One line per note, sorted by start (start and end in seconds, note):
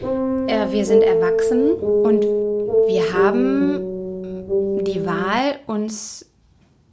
0.02 0.87 C4
0.87 1.76 A3
1.81 2.67 G#3
2.67 3.12 A3
3.14 3.59 G3
3.59 4.48 F#3
4.48 5.37 G3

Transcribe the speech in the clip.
äh, wir sind erwachsen und wir haben die Wahl, uns